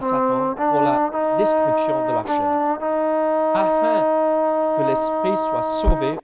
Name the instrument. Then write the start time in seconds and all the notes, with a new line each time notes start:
trombone
0.00 C4
0.57 D4
1.12 D#4
2.27 D4
2.80 D#4